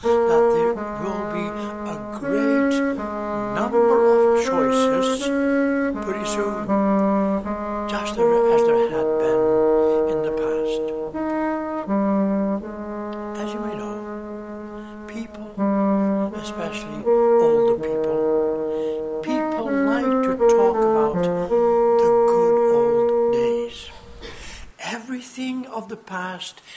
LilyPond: \new Staff \with { instrumentName = "bassoon" } { \time 4/4 \tempo 4 = 81 ais4 gis2 cis'4 | gis4 ais4 c'4 cis'4 | gis4 g4 gis4 ais4 | dis2. dis'4 |
g4 gis2.~ | gis4 g4 gis4 ais4 | dis2 dis'8 cis'8 c'8 ais8 | a8 f8 ais2. | }